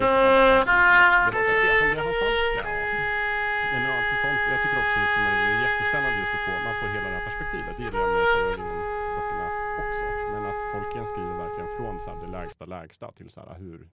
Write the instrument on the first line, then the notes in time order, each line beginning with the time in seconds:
oboe
0.00 C4
0.65 F4
1.32 A4
1.96 A#4
2.63 G#4
7.93 A#4
8.57 G#4